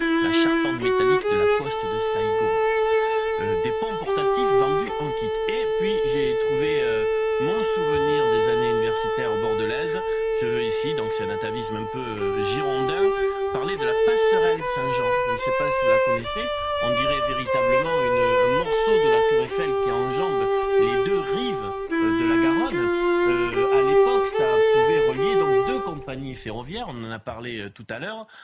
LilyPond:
\new Staff \with { instrumentName = "violin" } { \time 4/4 \tempo 4 = 74 e'4 fis'8 gis'8 a'2~ | a'4 g'4 a'2~ | a'1~ | a'2. g'4~ |
g'4 a'4 b'4 c''4 | d''4. c''8 b'4 a'4 | g'2. e'4 | f'4 g'4 a'4 g'4 | }